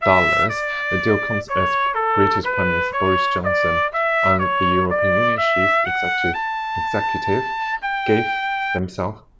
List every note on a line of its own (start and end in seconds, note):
0.01 0.48 E5
0.48 1.46 D5
1.48 1.94 C#5
1.94 2.43 A4
2.44 2.92 B4
2.92 3.41 C#5
3.43 3.92 D5
3.92 4.38 E5
4.38 4.87 C#5
4.89 5.37 D5
5.37 5.85 E5
5.85 6.33 F#5
6.33 7.80 A5
7.81 8.79 G5